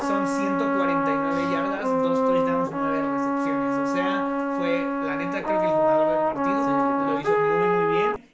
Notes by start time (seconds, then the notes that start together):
0.00 C#4
1.80 C4
2.70 C#4
5.45 D#4
6.34 C#4
7.24 G#4